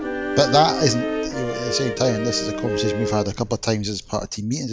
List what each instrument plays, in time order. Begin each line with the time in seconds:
0.00 tuba B3, cello D4, viola G4, clarinet G5
0.65 tuba C4, cello D#4, clarinet D#5
0.97 viola A4
1.31 tuba A#3, cello F4, viola A#4, clarinet D5
1.64 tuba G#3
1.95 tuba G3, cello D#4, clarinet D#5
2.60 tuba G#3, viola G#4, clarinet C5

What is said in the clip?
But that isn't, you know, at the same time, and this is a conversation we've had a couple of times as part of team meetings.